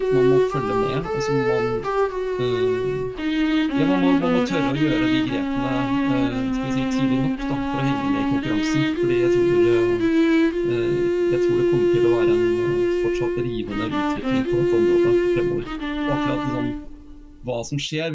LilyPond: \new Staff \with { instrumentName = "viola" } { \time 4/4 \tempo 4 = 114 fis'4 g'4 a'4. g'8 | fis'2 dis'4 cis'4 | b8 cis'8 dis'4 cis'2 | c'2 cis'2 |
dis'4 f'2 e'4 | f'1~ | f'2 dis'8 d'8 c'8 f'8~ | f'4.~ f'16 dis'16 d'2 | }